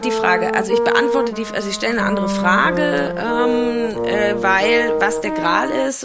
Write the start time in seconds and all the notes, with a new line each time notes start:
0.00 A3
0.68 A#3
1.30 G#3
1.97 G3
2.62 F3
3.25 D#3
3.92 A#2
4.58 D#3
5.24 D#4